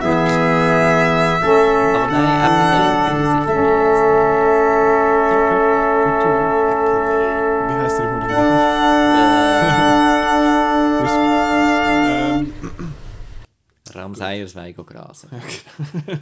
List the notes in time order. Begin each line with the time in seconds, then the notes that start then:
0.00 E3 B3 G#4 E5
1.40 A3 C#4 A4
2.08 D3 D4 F#5
2.42 E3
2.76 F#3
3.11 D3
3.46 A3 C#4 E5
8.28 D4 F#5
11.04 F5